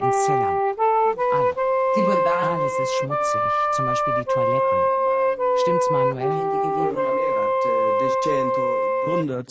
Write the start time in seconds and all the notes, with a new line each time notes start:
0.00 G4
0.76 A4
1.16 B4
1.55 C5
3.08 D5
4.26 C5
5.36 B4
6.15 G4
6.94 C5